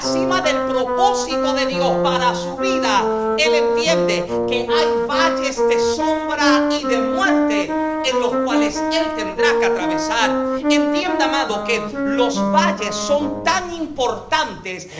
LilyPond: \new Staff \with { instrumentName = "bassoon" } { \time 4/4 \tempo 4 = 141 c4 c'4 b4 c'4 | f2 c'4 a4 | ais4 f4 ais,4 ais4 | c'4 ais4 dis'4 d'4 |
c'4 d'4 dis'4 b8 c'8 | d'8 dis'4. ais4 dis'4 | c'4 d'4 dis'4 gis4 | cis'4 g4 gis4 gis,4 | }